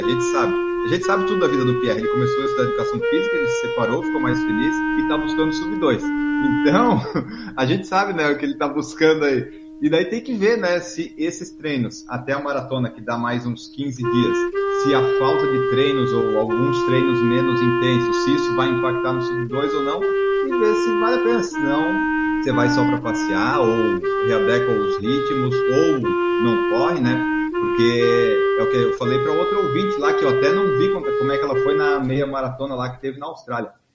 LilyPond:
\new Staff \with { instrumentName = "clarinet" } { \time 4/4 \tempo 4 = 60 f'4 fis'4 gis'4 ais'4 | dis'2 d'4 dis'4~ | dis'1~ | dis'2 f'8 g'4.~ |
g'8 f'2. gis'8 | g'8 f'4 dis'4 d'8 dis'8 f'8 | g'4 gis'8 g'8 f'4 dis'8 f'8 | g'4 gis'4 g'4 gis'8 g'8 | }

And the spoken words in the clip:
A gente sabe. A gente sabe tudo da vida do Pierre. Ele começou a estudar educação física, ele se separou, ficou mais feliz e está buscando sub 2. Então, a gente sabe né, o que ele está buscando aí. E daí tem que ver, né, se esses treinos, até a maratona, que dá mais uns 15 dias, se a falta de treinos ou alguns treinos menos intensos, se isso vai impactar no sub 2 ou não, e ver se vale a pena. Senão, você vai só para passear, ou readequa os ritmos, ou não corre, né? Porque é o que eu falei para outro ouvinte lá, que eu até não vi como é que ela foi na meia maratona lá que teve na Austrália.